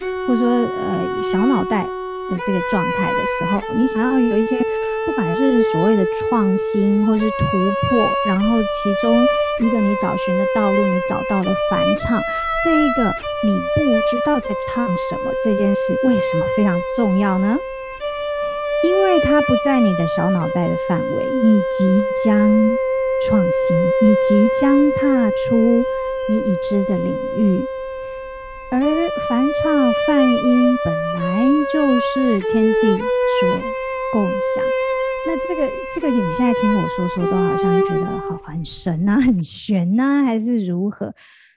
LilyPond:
\new Staff \with { instrumentName = "violin" } { \time 4/4 \tempo 4 = 50 fis'2 b'4 a'4~ | a'2 cis''4 d''4 | c''4. d''8 e''4 d''4 | c''2. d''4~ |
d''4 c''2.~ | c''1 | d''2 cis''4 a'8 b'8 | c''2 b'4 g'4 | }